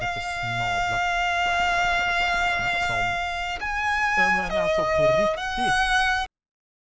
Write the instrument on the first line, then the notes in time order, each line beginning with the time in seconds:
violin
0.00 F5
3.60 G#5
4.49 D#5
5.36 F#5